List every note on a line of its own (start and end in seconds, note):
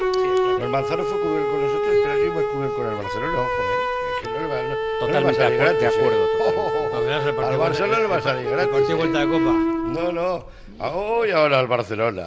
0.00 0.60 F#4
0.61 3.01 G#4
3.02 4.22 B4
4.23 8.43 A4
8.44 9.01 G#4
9.01 10.21 E4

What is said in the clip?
Sí, claro. Pues Manzano fue cruel con nosotros, pero ha sido más cruel con el Barcelona, ojo, ¿eh? Que, que no le va, no, no le va a Totalmente salir gratis, de acuerdo, ¿eh? totalmente. No, verás el al Barça no le va a el- salir el gratis. partido ¿eh? vuelta de Copa. No, no. Hoy ahora al Barcelona.